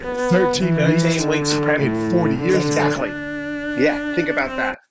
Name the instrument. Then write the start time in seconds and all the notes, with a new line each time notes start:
cello
0.03 B3
0.59 E3
1.19 D3
1.78 A2
2.38 D3
2.96 D4
4.46 C4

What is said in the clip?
day. 13, 13 weeks, weeks prem- in 40 years yeah, Exactly. Ago. Yeah, think about that.